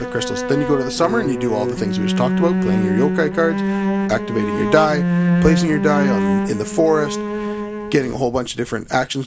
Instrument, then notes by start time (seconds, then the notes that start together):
cello
0.00 B3
0.97 B2
1.74 F#3
3.32 G3
4.12 G#3
4.89 F3
5.70 G3
6.50 G#3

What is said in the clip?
the crystals. Then you go to the summer and you do all the things we just talked about: playing your yokai cards, activating your die, placing your die on in the forest, getting a whole bunch of different actions